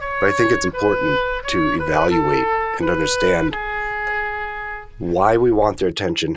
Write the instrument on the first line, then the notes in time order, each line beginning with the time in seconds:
oboe
0.00 C#5
0.73 B4
1.43 C#5
1.78 B4
2.10 A4
2.81 B4
3.51 G#4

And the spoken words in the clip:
But I think it's important to evaluate and understand why we want their attention,